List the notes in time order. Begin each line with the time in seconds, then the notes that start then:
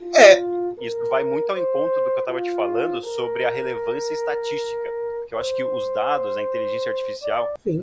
0.00 F4
0.77 A#4
1.53 C5
2.27 F4
3.02 A#4
5.33 C5
7.22 D5